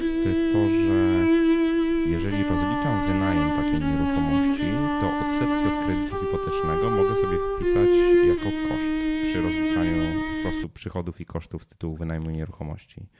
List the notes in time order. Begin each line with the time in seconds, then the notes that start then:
0.00 E4
2.30 D4
3.81 C#4
4.57 D4
6.11 G4
7.61 F4
8.37 D#4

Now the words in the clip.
to jest to, że jeżeli rozliczam wynajem takiej nieruchomości, to odsetki od kredytu hipotecznego mogę sobie wpisać jako koszt przy rozliczaniu po prostu przychodów i kosztów z tytułu wynajmu nieruchomości.